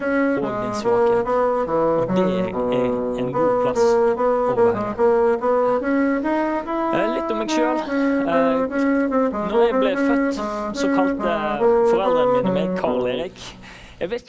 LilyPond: \new Staff \with { instrumentName = "bassoon" } { \time 4/4 \tempo 4 = 145 cis'4 gis4 ais4 b4 | e4 fis4 b,2 | b4 ais4 b4 ais8 gis8 | ais4 b4 cis'4 dis'4 |
e'2 dis'4 cis'4 | c'4 cis'4 c'8 gis8 ais8 c'8 | cis'4 gis4 cis'4 gis4 | ais4 b4 fis4 b,4 | }